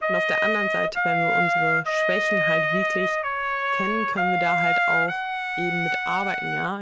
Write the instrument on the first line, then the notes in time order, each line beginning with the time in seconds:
trumpet
0.01 D#5
0.95 F5
1.85 D#5
3.23 C#5
4.16 F5
5.07 F#5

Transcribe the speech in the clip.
Und auf der anderen Seite, wenn wir unsere Schwächen halt wirklich kennen, können wir da halt auch eben mit arbeiten, ja.